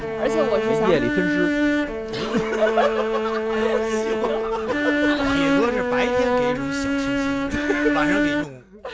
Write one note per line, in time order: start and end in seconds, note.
0.00 0.94 A3
0.97 1.87 D4
1.87 4.68 A3
4.71 5.17 D4
5.17 5.63 C#4
5.63 6.56 B3
6.56 7.50 C#4
7.50 8.44 D4